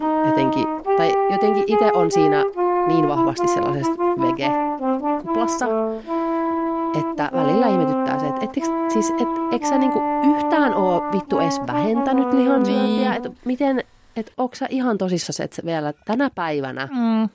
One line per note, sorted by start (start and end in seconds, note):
0.00 0.81 D#4
0.84 1.67 G4
1.67 2.09 G#4
2.09 2.50 G4
2.53 3.12 F4
3.12 3.32 E4
3.34 3.76 F4
3.78 3.95 E4
3.95 4.16 F4
4.16 4.36 E4
4.39 4.79 D4
4.79 5.00 C4
5.00 5.21 D4
5.22 5.60 E4
5.60 6.01 A3
6.04 7.15 E4
7.15 7.25 D4
7.29 8.54 C4
8.55 9.58 E4
9.58 11.24 D4
11.25 11.66 C#4
11.69 11.89 D4
11.91 12.09 C#4
12.09 13.34 B3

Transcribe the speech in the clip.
jotenkin, tai jotenkin itse on siinä niin vahvasti sellaisessa vege-kuplassa, että välillä ihmetyttää se, että ettekö, siis, et, eikö sä niinku yhtään ole vittu edes vähentänyt lihansyöntiä, Niin. että miten, että onko sä ihan tosissaan, että vielä tänä päivänä Mm.